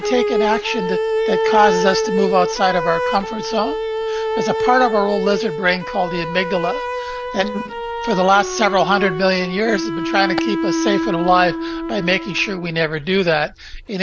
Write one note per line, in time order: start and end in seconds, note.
0.00 0.63 G#4
0.63 2.55 A4
2.55 3.20 B4
3.21 5.79 A4
5.79 7.68 B4
7.68 8.32 A#4
8.34 9.63 F#4
9.63 12.86 E4